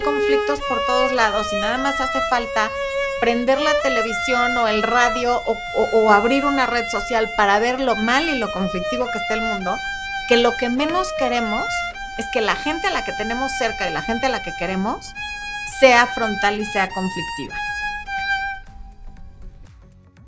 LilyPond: \new Staff \with { instrumentName = "violin" } { \time 4/4 \tempo 4 = 103 gis'4 cis''4 dis''4 e''4 | cis''2 d''8 e''8 f''4 | e''4 f''2.~ | f''4. g''4 dis''4 f''8~ |
f''8 g''2 dis''4 f''8~ | f''8 g''2.~ g''8~ | g''2 gis''4 g''4~ | g''8 gis''8 ais''4 gis''4 g''4 | }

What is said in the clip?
conflictos por todos lados y nada más hace falta prender la televisión o el radio o, o abrir una red social para ver lo mal y lo conflictivo que está el mundo, que lo que menos queremos es que la gente a la que tenemos cerca y la gente a la que queremos sea frontal y sea conflictiva.